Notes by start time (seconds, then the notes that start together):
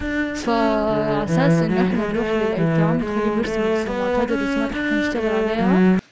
0.00 D4
0.45 C#4
0.89 D3
1.27 E3
1.69 F#3
1.95 G#3
2.14 A3
2.56 E3
3.00 G#3
3.45 A3
3.86 B3
4.28 C#4
4.72 D4
5.15 A3
5.59 F#3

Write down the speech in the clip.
فعلى أساس إنه إحنا نروح للأيتام ونخليهم يرسموا رسومات هذه الرسومات إحنا حنشتغل عليها